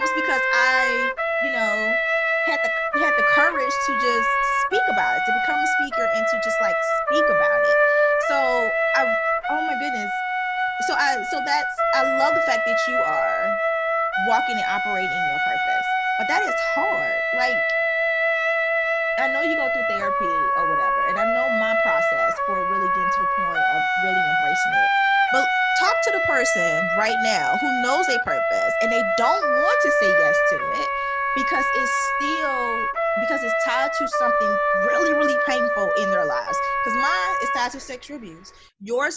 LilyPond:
\new Staff \with { instrumentName = "trumpet" } { \time 4/4 \tempo 4 = 51 c''4 e''4. d''8 cis''4 | fis''4 e''4 d''4 e''4 | fis''2 e''2 | fis''2 e''2~ |
e''4 cis''4 e''4 cis''4 | fis''4 g''8 fis''8 e''4 fis''4 | e''4 d''4 cis''2 | e''4 d''2 cis''4 | }